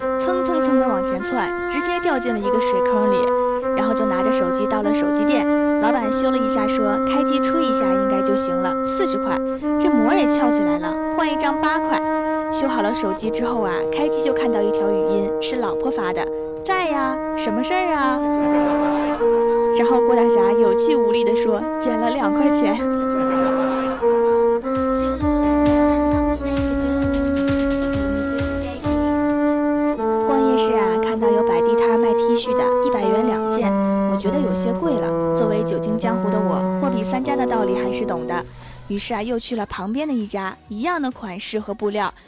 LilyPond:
\new Staff \with { instrumentName = "bassoon" } { \time 4/4 \tempo 4 = 50 c'4 f'4 b4 c'4 | d'4 c'2. | d'4 dis'2 dis4~ | dis2 dis'4 d'4 |
ais2 dis'8 d'8 c'4 | ais8 c'8 d'4 cis'2 | d'4 a4 ais4 b8 a8 | g8 fis8 e4 fis4 b,4 | }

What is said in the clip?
蹭蹭蹭的往前窜，直接掉进了一个水坑里。然后就拿着手机到了手机店，老板修了一下，说开机吹一下应该就行了，四十块。这膜也翘起来了，换一张八块。修好了手机之后啊，开机就看到一条语音，是老婆发的，在呀，什么事儿啊？然后郭大侠有气无力地说：“捡了两块钱。” 逛夜市啊，看到有摆地摊卖 T 恤的，一百元两件，我觉得有些贵了。作为久经江湖的我，货比三家的道理还是懂的。于是啊，又去了旁边的一家，一样的款式和布料，